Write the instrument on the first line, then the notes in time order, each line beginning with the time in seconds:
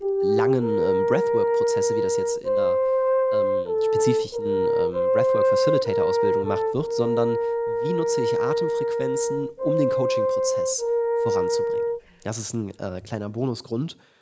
horn
0.00 G4
0.59 A#4
2.43 C5
3.66 A4
4.32 A#4
4.92 C5
5.85 A#4
6.44 A4
6.79 A#4
9.57 C5
10.78 A#4